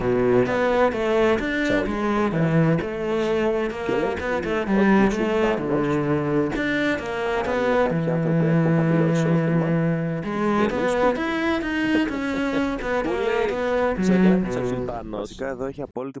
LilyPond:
\new Staff \with { instrumentName = "cello" } { \time 4/4 \tempo 4 = 129 b,4 b4 a4 d'4 | gis4 e4 a2 | ais4 b8 a8 g4 a4 | d2 d'4 ais4 |
b4 e2.~ | e2 gis4 b4 | e'4 dis'4 cis'4. b8 | ais4 b4 fis4 b,4 | }